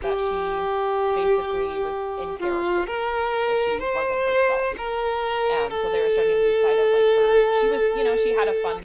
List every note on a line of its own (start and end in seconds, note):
0.02 2.39 G4
2.39 2.86 F4
2.86 3.79 A#4
3.79 4.74 C5
4.77 5.69 A#4
5.69 8.79 A4